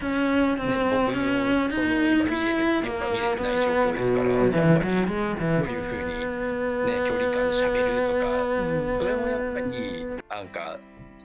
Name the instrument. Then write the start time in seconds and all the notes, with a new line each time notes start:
cello
0.01 C#4
0.57 C4
1.13 C#4
1.70 D#4
2.28 E4
2.83 A#3
3.37 B3
3.96 B2
4.52 E3
4.82 F#3
5.07 G#3
5.39 E3
5.65 B3